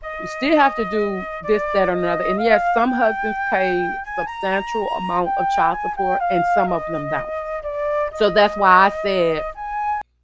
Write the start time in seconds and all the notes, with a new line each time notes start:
0.02 D#5
1.43 D5
1.91 D#5
2.37 F5
2.85 G5
4.04 G#5
4.26 A#5
5.24 G5
5.71 G#5
5.96 G5
6.20 F5
6.67 D#5
7.62 D5
8.11 D#5
9.54 G#5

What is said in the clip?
You still have to do this that or another. And yes some husbands pay substantial amount of child support and some of them don't. So that's why i said